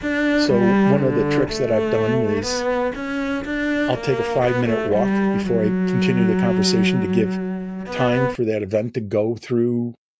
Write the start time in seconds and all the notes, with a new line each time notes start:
0.02 D4
0.49 G3
0.98 D3
1.48 A3
2.42 B3
2.95 C#4
3.44 D4
3.93 A#3
4.44 B3
4.65 A3
4.94 G3
5.43 F#3
7.86 B3